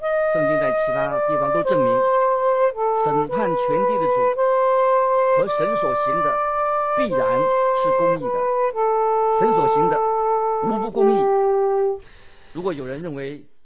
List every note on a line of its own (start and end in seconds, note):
0.00 1.09 D#5
1.09 1.64 D5
1.64 2.72 C5
2.72 3.26 A4
3.28 4.35 B4
4.35 5.44 C5
5.44 7.08 D5
7.09 8.18 C5
8.19 8.72 B4
8.72 10.90 A4
10.92 12.01 G4